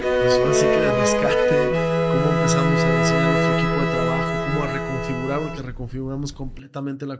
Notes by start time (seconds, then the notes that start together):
0.00 B3 F#4 B4 D#5
0.42 A3
0.83 G#3 G#4
1.28 B3 A4
1.54 F#4
1.70 E3 G#4 E5